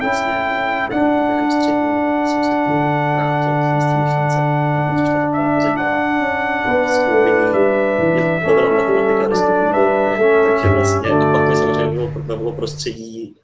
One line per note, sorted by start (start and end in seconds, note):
0.00 0.90 C#4
0.00 0.90 E4
0.00 6.64 A4
0.00 0.88 G5
0.90 8.41 D4
0.90 2.66 D4
0.90 5.31 F#5
2.66 4.86 D3
4.88 6.19 D4
5.32 5.76 E5
5.76 7.52 F#5
6.19 6.63 C#4
6.64 7.10 B3
6.64 8.41 B4
7.10 7.53 A3
7.52 7.97 G3
7.52 9.29 E5
7.98 8.42 E3
8.41 8.86 A3
8.41 9.29 C#4
8.41 9.71 A4
8.86 9.30 G3
9.30 9.74 F#3
9.30 10.18 D4
9.30 9.72 D5
9.71 10.17 G3
9.71 10.15 B4
9.71 11.03 E5
10.17 10.61 A3
10.17 11.07 C#4
10.17 10.60 A4
10.60 11.05 G2
10.60 11.04 G4
11.03 11.93 D3
11.03 11.96 A3
11.03 11.94 F#4
11.03 11.91 D5